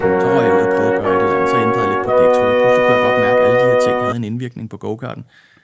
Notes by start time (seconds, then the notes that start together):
0.00 F#3 A#3 C#4 F#4
1.03 A#3 C#4 F#4 C#5
2.04 B3 D#5